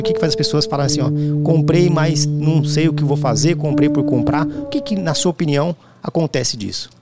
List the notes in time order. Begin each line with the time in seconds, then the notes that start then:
0.00 A3
0.82 D3
3.68 D4
4.54 C#4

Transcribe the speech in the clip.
O que, que faz as pessoas falarem assim, ó, comprei, mas não sei o que vou fazer, comprei por comprar? O que, que na sua opinião, acontece disso?